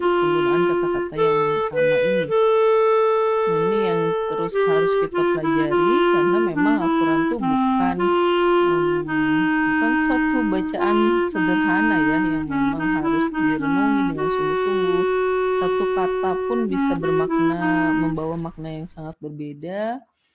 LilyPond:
\new Staff \with { instrumentName = "clarinet" } { \time 4/4 \tempo 4 = 106 f'2 a'4 b'4 | a'1 | g'4 f'8 e'8 f'4. d'8 | e'4 c'4 f'2 |
dis'2. f'4 | dis'2 cis'8 dis'8 e'8 dis'8 | cis'4 fis'2.~ | fis'4. cis'8 fis'8 e'8 dis'4 | }